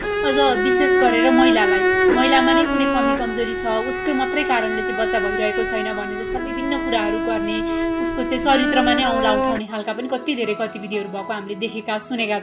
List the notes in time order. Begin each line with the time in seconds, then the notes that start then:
0.02 G#4
0.54 F#4
1.05 E4
1.56 F#4
2.14 E4
2.64 C#4
3.18 F#4
6.37 E4
8.49 D4
9.02 C4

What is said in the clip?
अझ विशेष गरेर महिलालाई। महिलामा नै कुनै कमी कमजोरी छ। उसको मात्रै कारणले चाहिँ बच्चा भइरहेको छैन भन्ने जस्ता विभिन्न कुराहरू गर्ने उसको चाहिँ चरित्रमा नै औँला उठाउने खालका पनि कति धेरै गतिविधिहरू भएको हामीले देखेका सुनेका